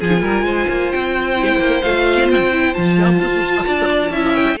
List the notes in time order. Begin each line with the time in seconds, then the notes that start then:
0.00 F3 F4 G#4 G#5
0.22 G3 A#4
0.42 G#3 C5
0.69 A#3
0.91 C4 G5
1.36 E4
1.59 A#3
1.82 A3 F4 F5
2.29 C4 G5
2.52 E4
2.72 F3 F4 A5
3.19 F4
3.66 D4 D5
4.10 C#4 E4 E5
4.34 G5